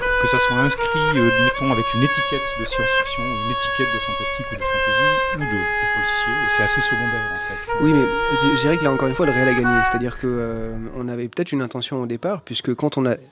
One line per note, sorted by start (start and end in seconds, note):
0.00 0.77 B4
0.77 1.14 A#4
1.14 1.53 C5
1.53 2.68 C#5
2.71 3.04 C5
3.04 4.58 C#5
4.60 5.37 C5
5.40 7.67 G#4
7.67 9.21 A#4
9.22 9.61 G#4
9.63 10.01 F#4